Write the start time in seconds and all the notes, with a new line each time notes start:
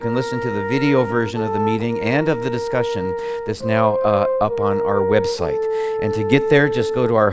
0.00 A#4
1.34 A4
1.80 A#4
3.60 C5
4.47 A#4
5.36 A4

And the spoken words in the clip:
can listen to the video version of the meeting and of the discussion that's now uh, up on our website. And to get there, just go to our